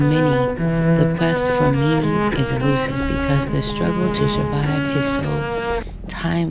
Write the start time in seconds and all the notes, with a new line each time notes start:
0.00 B3
0.58 E3
1.17 B3
1.74 A#3
2.02 G#3
2.35 A#3
2.60 C4
2.89 C#4
3.47 G#3
4.65 C#4
5.23 A#3